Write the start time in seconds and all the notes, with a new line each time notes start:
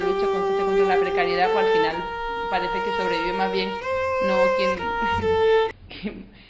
0.00 G4
1.42 A4
1.92 A#4
3.81 C5
4.78 A#4
5.21 A4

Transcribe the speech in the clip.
lucha constante contra la precariedad, pues al final parece que sobrevive más bien no quien, quien,